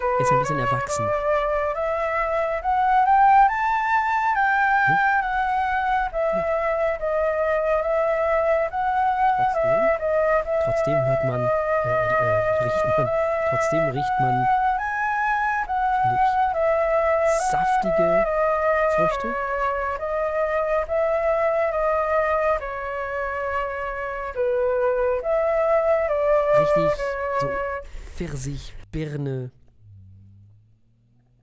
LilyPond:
\new Staff \with { instrumentName = "flute" } { \time 4/4 \tempo 4 = 69 b'8 cis''8 d''4 e''4 fis''8 g''8 | a''4 g''4 fis''4 e''4 | dis''4 e''4 fis''4 e''8 dis''8 | e''4 dis''2 e''4 |
fis''4 gis''4 fis''4 e''4 | fis''8 e''8 dis''4 cis''4 dis''4 | e''4 dis''4 cis''2 | b'4 e''4 d''4 cis''4 | }